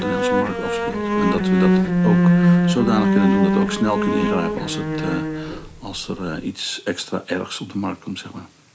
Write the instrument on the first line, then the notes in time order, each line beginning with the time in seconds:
cello
0.00 B3
0.47 A#3
0.93 G#3
1.39 F#3
1.86 F3
2.76 G3
3.66 G#3
4.60 D#3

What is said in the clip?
de Nederlandse markt afspeelt. En dat we dat ook zodanig kunnen doen dat we ook snel kunnen ingrijpen als, het, als er eh, iets extra ergs op de markt komt, zeg maar.